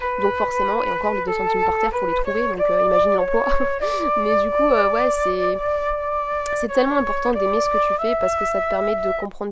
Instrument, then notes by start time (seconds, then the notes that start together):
flute
0.00 B4
1.26 A4
1.91 B4
2.24 C#5
2.58 D5
3.18 C#5
3.80 D5
6.68 C#5
7.34 D5
7.98 E5